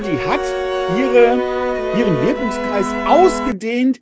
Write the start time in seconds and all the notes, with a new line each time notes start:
0.00 A#3 F#4 C#5 F#5
1.16 B3 B4 D#5
1.76 A3
2.35 G#3 B3 E5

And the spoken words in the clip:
die hat ihre, ihren Wirkungskreis ausgedehnt